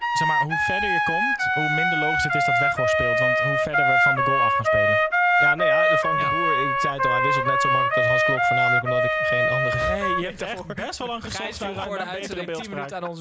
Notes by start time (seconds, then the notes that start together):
0.00 A#5
0.49 G#5
1.38 F#5
2.29 F5
2.76 D#5
3.72 F5
4.15 C#5
4.64 D#5
5.11 F5
5.58 D#5
6.03 C#5
6.98 C5
7.44 C#5
7.90 D#5
8.37 F5
8.85 D#5
10.00 C#5